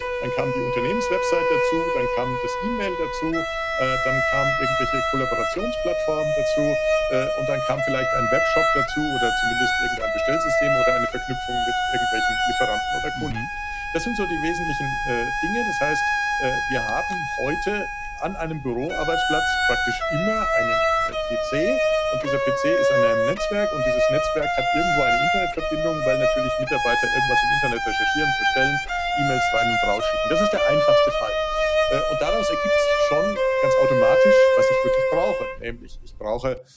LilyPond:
\new Staff \with { instrumentName = "violin" } { \time 4/4 \tempo 4 = 54 b'2. e''4~ | e''4 dis''2 e''4 | fis''4 e''4 fis''2 | gis''1~ |
gis''4 fis''4 e''4 dis''4 | cis''4 dis''4 f''4 dis''4 | gis''4 g''4 f''4 dis''8 d''8 | dis''4 d''4 c''2 | }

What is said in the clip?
dann kam die Unternehmenswebsite dazu, dann kam das E-Mail dazu, äh, dann kam irgendwelche Kollaborationsplattformen dazu äh, und dann kam vielleicht ein Webshop dazu oder zumindest irgendein Bestellsystem oder eine Verknüpfung mit irgendwelchen Lieferanten oder Kunden. Mhm. Das sind so die wesentlichen äh, Dinge. Das heißt, äh, wir haben heute an einem Büroarbeitsplatz praktisch immer einen äh, PC und dieser PC ist an einem Netzwerk und dieses Netzwerk hat irgendwo eine Internetverbindung, weil natürlich Mitarbeiter irgendwas im Internet recherchieren, bestellen, E-Mails rein und rausschicken. Das ist der einfachste Fall. Äh, und daraus ergibt sich schon ganz automatisch, was ich wirklich brauche, nämlich ich brauche